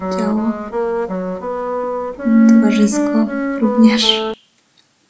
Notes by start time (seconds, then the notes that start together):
0.00 F#3
0.35 G#3
0.71 A#3
1.08 F#3
1.40 B3
2.17 C#4
2.90 D4
3.26 C#4
3.60 B3
4.01 A3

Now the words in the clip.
działo. Towarzysko również.